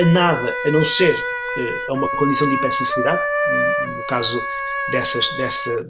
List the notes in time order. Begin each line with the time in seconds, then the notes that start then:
0.00 B4
1.94 C#5
2.90 D5
3.84 C#5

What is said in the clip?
a nada a não ser uh, a uma condição de hipersensibilidade, no caso dessas, dessa,